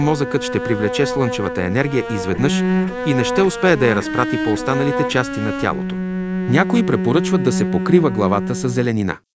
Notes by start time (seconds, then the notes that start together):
0.00 B3
1.77 A#3
2.37 F#3
2.88 B3
3.45 A#3
3.73 G#3
4.02 D#4
4.56 B3
5.13 C#4
5.69 F#3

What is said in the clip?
мозъкът ще привлече слънчевата енергия изведнъж и не ще успее да я разпрати по останалите части на тялото. Някои препоръчват да се покрива главата с зеленина.